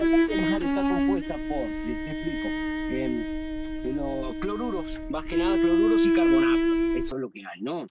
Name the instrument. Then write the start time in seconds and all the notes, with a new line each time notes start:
viola
0.00 E4
0.29 D#4
0.62 C#4
1.21 D#4
5.31 E4